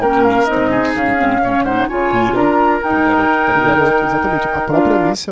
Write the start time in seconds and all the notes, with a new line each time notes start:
0.00 A#3 C#4 A#4 G5
0.23 F5
0.44 C4 D#4 D#5
0.70 G#4
0.95 C#4 F5
1.16 C4
1.43 C#4 C#5
1.64 D#4 C5 F#5
1.88 C#3 F4 C#5 G#5
2.33 D4 A#4 A#5
2.82 D#4 G5
3.77 D#3
4.22 D#4
4.69 D4 F4 F5